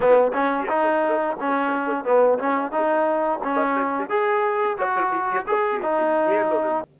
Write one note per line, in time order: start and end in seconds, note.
0.00 0.32 B3
0.33 0.67 C#4
0.68 1.36 D#4
1.40 2.04 C#4
2.04 2.38 B3
2.38 2.71 C#4
2.71 3.39 D#4
3.43 4.09 C#4
4.09 4.77 G#4
4.77 5.45 F#4
5.46 5.80 G#4
5.82 6.84 D#4